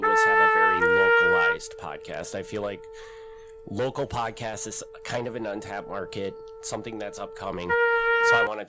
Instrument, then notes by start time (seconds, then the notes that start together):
trumpet
0.02 A4
0.80 A#4
1.57 A4
7.68 A#4